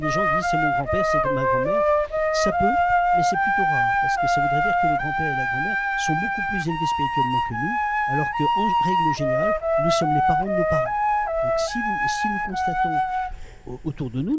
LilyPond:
\new Staff \with { instrumentName = "flute" } { \time 4/4 \tempo 4 = 144 dis''4 f''4 dis''4 c''4 | d''4 dis''4 f''2 | g''2 f''2 | g''1 |
ais''2 gis''2 | ais''2 dis''4 e''4 | fis''4 dis''4 gis''4 e''4 | gis''2 fis''2 | }